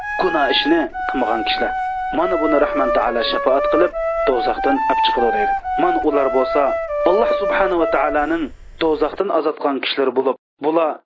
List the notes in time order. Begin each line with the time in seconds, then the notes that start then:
0.00 G#5
0.92 F#5
2.19 E5
2.61 D5
3.05 C#5
3.46 D5
3.92 E5
4.32 F#5
4.55 G5
4.75 A5
5.17 G5
5.62 F#5
6.08 E5
6.88 D5
7.75 E5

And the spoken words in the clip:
gunoh ishni qilmagan kishilar. Mana buni rahman taolo shafoat qilib do'zaxdan olib chiqadi deydi mana ular bo'lsa alloh subhanava taoloning do'zaxdan ozodqan kishilar bo'lib bular